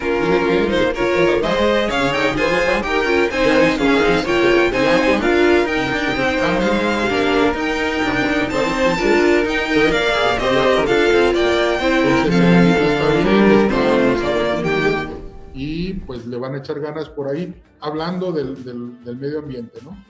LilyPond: <<
  \new Staff \with { instrumentName = "violin" } { \time 4/4 \tempo 4 = 127 ais'4. c''8 cis''4 dis''4 | f''8 g''8 gis''4 g''4 gis''4 | f''4 g''4 gis''4 f''4 | g''2 f''2 |
g''2 a''2 | g''4 f''4 dis''4 f''4 | g''2 f''2 | ais'4 c''4 d''4 g''4 | }
  \new Staff \with { instrumentName = "violin" } { \time 4/4 f'2 ais'4 c''4 | cis''4 c''4 ais'4 c''4 | gis'4 cis''4 c''4 ais'4~ | ais'4 c''2 ais'4~ |
ais'2 c''4 ais'4~ | ais'8 dis''8 d''4 c''8. ais'16 a'4 | d''4 c''8 ais'8 a'2 | g'4 f'2 g'4 | }
  \new Staff \with { instrumentName = "viola" } { \time 4/4 cis'4. dis'8 f'4 gis'4~ | gis'2 g'8 f'8 dis'4 | cis'8 dis'8 f'4 dis'4 f'4 | dis'2. d'4 |
dis'2. f'4 | dis'8 ais'4 gis'8 g'4 f'4~ | f'4 e'4 c'4 d'4~ | d'4 c'4 ais2 | }
  \new Staff \with { instrumentName = "cello" } { \time 4/4 ais2. gis4 | cis'8 dis'8 f'4 dis'8 cis'8 c'4 | cis'8 c'8 ais4 c'4 d'4 | dis'8 d'8 c'8 ais8 gis4 ais4 |
dis'4 d'4 c'4 d'4 | dis'4 ais4 c'4 d'8 c'8 | ais4 c'4 f4 d4 | g4 a4 ais4 dis4 | }
>>